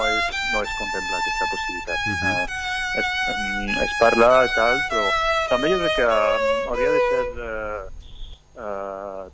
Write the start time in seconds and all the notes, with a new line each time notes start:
0.00 F5
0.32 G5
0.64 A5
1.87 G#5
2.47 F#5
3.67 G#5
4.29 F#5
4.90 E5
5.47 D#5
6.09 C#5
6.73 B4